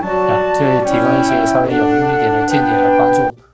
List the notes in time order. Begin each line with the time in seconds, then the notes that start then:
0.00 F#3 F#4 D5 A5
0.82 C#4 E4 G5
1.27 E5
1.67 D4 A4 F#5
2.48 B3 B4 G5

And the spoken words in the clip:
啊，就会提供一些稍微有用一点的见解和帮助，